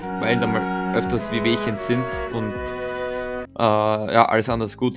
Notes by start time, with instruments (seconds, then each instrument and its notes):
0.00 cello F#3, clarinet C#4, oboe A#4, flute F#5
1.15 cello G#3, clarinet G#4, oboe B4, flute E5
1.72 cello A#3, clarinet F#4, oboe C#5
2.30 cello B3, oboe B4, flute D#5